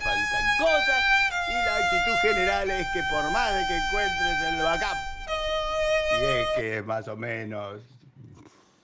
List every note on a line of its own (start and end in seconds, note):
0.00 0.65 G#5
0.65 1.30 G5
1.30 2.62 F5
2.66 5.27 G5
5.27 6.59 D#5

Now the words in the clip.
faltan cosas. Y la actitud general es que por más de que encuentres el backup, si es que más o menos